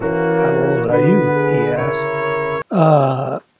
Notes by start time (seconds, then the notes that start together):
0.00 E3 A#3 C#4 F#4
0.87 D3 B3 F#4 B4
1.31 G#4
1.75 C#3 E4 A#4 C#5